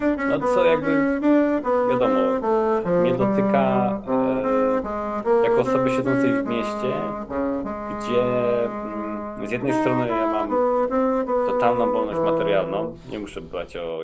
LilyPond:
\new Staff \with { instrumentName = "bassoon" } { \time 4/4 \tempo 4 = 149 d'8 cis'8 b4 cis'4 d'4 | b4 c'4 a4 f4 | g2 c4 c'4 | gis4 ais4 c'4 cis'4 |
gis2 cis4 gis4~ | gis1 | dis'4 e'4 b4 c'4 | b2 e2 | }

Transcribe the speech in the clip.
no co jakby wiadomo, mnie dotyka jako osoby siedzącej w mieście, gdzie mm, z jednej strony ja mam totalną wolność materialną, nie muszę dbać o